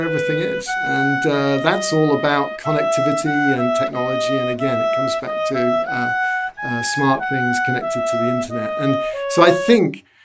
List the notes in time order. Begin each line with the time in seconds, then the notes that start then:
0.00 B4
0.66 F#5
1.30 D#5
2.63 E5
3.25 F#5
3.57 E5
3.92 D#5
4.57 E5
5.24 D#5
5.53 E5
5.85 F#5
6.56 G#5
7.19 F#5
7.81 E5
8.49 D#5
9.13 C#5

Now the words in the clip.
everything is. And uh, that's all about connectivity and technology. And again, it comes back to uh, uh, smart things connected to the internet. And so I think